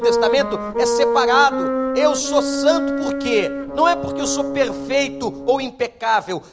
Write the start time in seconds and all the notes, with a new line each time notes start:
0.00 A#3
0.37 G#3
0.73 A#3
1.48 C4
2.21 C#4
3.67 C#3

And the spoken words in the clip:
Testamento, é separado. Eu sou santo por quê? Não é porque eu sou perfeito ou impecável.